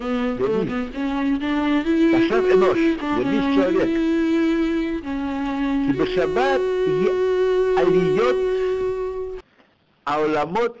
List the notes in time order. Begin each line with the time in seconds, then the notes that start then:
0.00 B3
0.44 A3
0.67 B3
0.94 C#4
1.40 D4
1.84 E4
2.29 F#4
2.74 E4
3.00 D4
3.21 C#4
3.65 E4
5.03 C#4
5.94 F#4